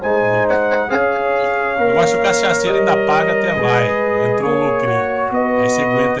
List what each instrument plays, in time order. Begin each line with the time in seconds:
0.00 tuba G#3, trombone D#4, horn C5, trumpet G#5
0.49 trumpet F#5
0.88 tuba C#4, trombone G#4, horn C#5, trumpet F5
1.78 tuba A#3, trombone A#4
2.65 tuba G3, trumpet D#5
3.54 tuba G#3, trombone G#4, horn B4
4.41 tuba A#3, trumpet C#5, horn C#5
4.86 trombone F#4
5.31 tuba B3, horn B4, trumpet D#5